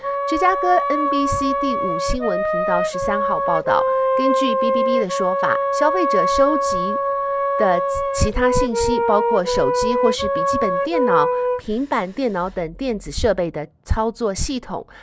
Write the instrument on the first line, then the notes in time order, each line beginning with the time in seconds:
saxophone
0.00 C#5
2.19 D#5
2.89 C#5
3.64 C5
5.06 C#5
8.34 B4
8.68 A#4
9.43 B4
10.15 C#5
10.90 B4